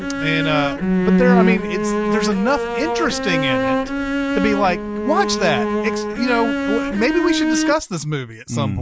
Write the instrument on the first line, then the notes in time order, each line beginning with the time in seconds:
cello
0.00 C#4
0.80 F#3
1.57 G#3
2.32 A#3
3.09 C4
3.86 C#4
4.65 G#3
6.15 C#4
6.95 D#4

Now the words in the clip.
and uh, but there, I mean, it's there's enough interesting in it to be like, watch that. Ex- you know, maybe we should discuss this movie at some Mhm.